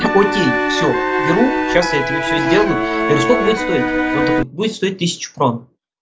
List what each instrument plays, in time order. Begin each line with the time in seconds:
0.00 cello D4 F#4, trumpet D5 A5
0.92 cello D#4, trumpet C5
1.37 trumpet B4
1.78 cello E4, trumpet G#5
2.66 cello A3, trumpet C#5 F#5
3.55 cello B3 D#4, trumpet B4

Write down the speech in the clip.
окей, все, беру, сейчас я тебе все сделаю. Я говорю, сколько будет стоить? Он такой, будет стоить тысячу крон.